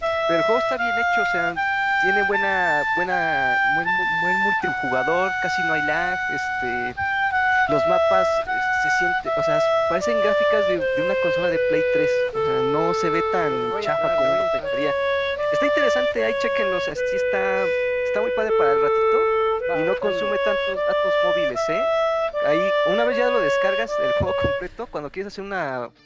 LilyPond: \new Staff \with { instrumentName = "clarinet" } { \time 4/4 \tempo 4 = 78 e''4 f''4 g''4 a''4 | g''4 a''4 fis''2~ | fis''4 g''8 fis''8 e''4 fis''4 | e''4 d''4 c''4 b'4 |
a'2 e''4 cis''4 | d''4 cis''4 b'2 | a'4. b'8 cis''4 d''4 | e''4 d''4 cis''4 d''8 cis''8 | }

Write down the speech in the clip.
pero el juego está bien hecho, o sea, tiene buena buena buen, buen multijugador, casi no hay lag, este los mapas eh, se siente, o sea, parecen gráficas de, una consola de Play 3, o sea, no se ve tan chafa como uno pensaría. Está interesante, ahí chequenlos, así está está muy padre para el ratito y no consume tantos datos móviles, ¿eh? ahí, una vez ya lo descargas, el juego completo, cuando quieres hacer una